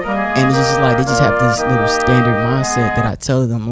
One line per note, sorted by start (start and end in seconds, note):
0.00 0.28 G3
0.00 2.59 A#3
0.00 0.15 A#4
0.00 1.03 D#5
0.15 0.52 G#4
0.28 0.51 G#3
0.51 1.03 A#3
0.51 1.03 G4
1.04 1.55 A#2
1.04 1.57 F4
1.04 1.57 D5
1.56 2.59 D#3
1.56 2.60 G4
1.56 3.09 D#5
2.59 3.09 G#3
2.59 3.09 B3
2.59 3.09 G#4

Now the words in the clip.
And it's just like they just have this little standard mindset that I tell them